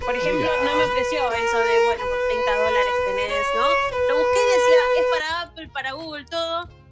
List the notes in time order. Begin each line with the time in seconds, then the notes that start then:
0.01 B4
1.30 A#4
1.98 B4
3.28 C#5
3.91 B4